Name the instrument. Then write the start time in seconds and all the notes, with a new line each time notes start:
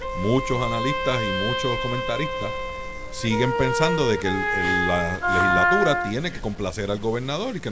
oboe
0.00 C5
3.30 A#4
4.23 G#4
5.21 F4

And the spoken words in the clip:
muchos analistas y muchos comentaristas siguen pensando de que el- el- la legislatura tiene que complacer al gobernador y que